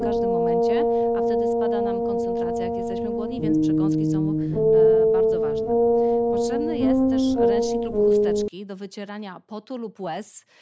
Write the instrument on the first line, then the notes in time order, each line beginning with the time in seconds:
tuba
0.00 A#3
3.39 D#3
4.53 A3
5.66 A#3
6.79 C4
7.35 A#3
7.92 G#3